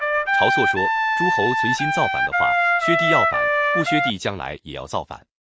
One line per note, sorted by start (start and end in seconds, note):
0.00 0.26 D5
0.26 0.75 G5
0.75 1.78 A5
1.78 2.29 G5
2.31 2.81 F5
2.81 3.32 E5
3.32 3.83 D5
3.85 4.10 F5